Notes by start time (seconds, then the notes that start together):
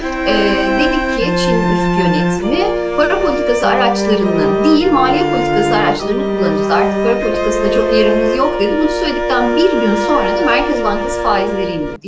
0.00 C4 E4 C5 G5
1.20 F3 F4 A5
2.38 A#3 A#4 D5
3.60 G3 G4
4.22 D#5
4.80 D3 F4 F5
5.99 G3 G4 D#5
7.20 A3 F4 C5
8.39 A#3 A#4 D5